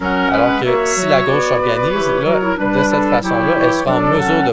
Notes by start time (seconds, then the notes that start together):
0.00 F#3 C#4 A#4 F#5
0.31 G#3 B4
0.62 A#3 F#4 C#5 E5
0.96 F#3
1.26 B3 D5
1.61 B4
1.90 E3 G4 C#5
2.24 F#3 F#4 A#4
2.42 E4
2.56 G3 D4 B4
2.90 A4
3.20 F#3 E4 G4 C#5
3.55 E3
3.84 F#3 D4 A4 D5
4.18 C#4 F#5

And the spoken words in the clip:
Alors que si la gauche s'organise, là, de cette façon-là, elle sera en mesure de